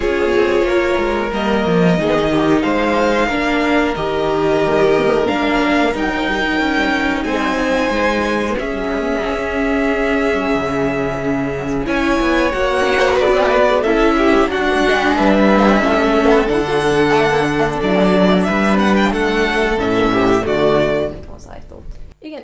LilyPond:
<<
  \new Staff \with { instrumentName = "violin" } { \time 4/4 \tempo 4 = 91 cis''2 dis''2 | f''2 dis''2 | f''4 g''2 gis''4~ | gis''4 e''2.~ |
e''2 gis''4 fis''4 | d''4 e''4 fis''4 e''4~ | e''4 fis''2 d''4 | e''8 fis''16 g''16 fis''4 e''4 d''4 | }
  \new Staff \with { instrumentName = "violin" } { \time 4/4 gis'4 ais'2 gis'8 g'8 | c''4 ais'2.~ | ais'2. c''4~ | c''4 gis'2.~ |
gis'2 cis''2 | b'4 a'8 g'8 fis'4 b'4 | a'1 | b'4 a'4. g'8 fis'4 | }
  \new Staff \with { instrumentName = "viola" } { \time 4/4 f'2 ais4 dis'4~ | dis'4 d'4 g'2 | d'4 dis'2.~ | dis'4 cis'2.~ |
cis'2 e'4 fis'4~ | fis'4 e'4 d'2 | cis'4 d'2.~ | d'2 cis'4 a4 | }
  \new Staff \with { instrumentName = "cello" } { \time 4/4 cis'8 c'8 ais8 gis8 g8 f8 dis4 | gis4 ais4 dis2 | ais4 dis'4 cis'4 c'4 | gis4 cis'2. |
cis2 cis'8 b8 ais4 | b4 cis'4 d'4 g4 | a4 d2 fis4 | g4 a4 a,4 d4 | }
>>